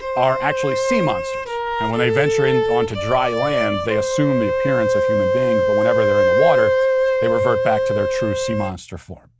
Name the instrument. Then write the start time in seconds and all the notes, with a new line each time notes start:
violin
0.00 C5
1.46 A#4
1.93 A4
2.94 D5
3.88 C5